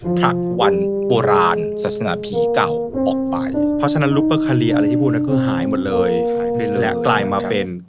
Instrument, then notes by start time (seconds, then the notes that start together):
tuba
0.03 F3
0.59 G3
1.18 G#3
2.33 A#3
2.93 C4
3.53 D4
4.10 D#4
4.69 D4
5.27 C4
5.90 A#3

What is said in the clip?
ผลักวันโบราณ ศาสนาผีเก่าออกไปเพราะฉะนั้นลูปเปอร์คารีอะไรที่พูดนั่นคือหายหมดเลยหายไปเลยและกลายมาครับเป็น